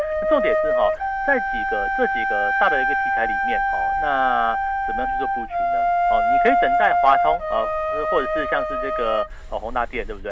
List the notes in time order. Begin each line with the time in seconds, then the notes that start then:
0.00 D#5
0.98 G5
5.48 F5
7.39 D#5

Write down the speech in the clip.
那重点是哈，在几个这几个大的一个题材里面哦，那怎么样去做布局呢？哦，你可以等待华通啊。或者是像是这个哦宏达电对不对？